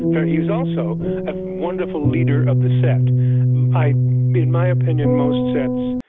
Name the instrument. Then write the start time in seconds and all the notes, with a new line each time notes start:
tuba
0.00 E3
1.02 F#3
2.03 B2
5.02 B3